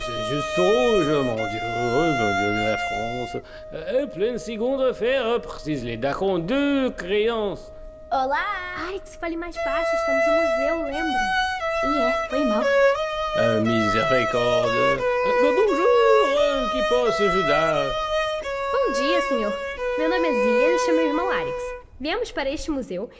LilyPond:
\new Staff \with { instrumentName = "violin" } { \time 4/4 \tempo 4 = 88 dis''2 f''2~ | f''4 dis''2.~ | dis''1~ | dis''2 e''2 |
fis''4 e''4 dis''8 cis''8 dis''4 | e''4 dis''8 cis''8 b'4 cis''4 | dis''4 e''4 dis''4 cis''4~ | cis''4 b'2. | }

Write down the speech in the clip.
c'est juste sauge, mon Dieu, oh, mon Dieu de la France. Euh, pleine segunda-feira, precise-lhe dar com deux créances. Olá! Arix, fale mais baixo. Estamos no museu, lembra? E é, foi mal. Ah, miséricorde. Ah, bah, bonjour, euh, qui posso ajudar? Bom dia, senhor. Meu nome é Zillian e este é meu irmão Arix. Viemos para este museu